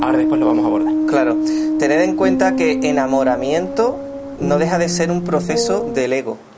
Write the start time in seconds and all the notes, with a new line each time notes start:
0.00 D#4
2.21 C4
3.29 C#4
4.40 F3
5.47 A#3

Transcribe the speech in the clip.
Ahora después lo vamos a abordar. Claro. Tened en cuenta que enamoramiento no deja de ser un proceso del ego,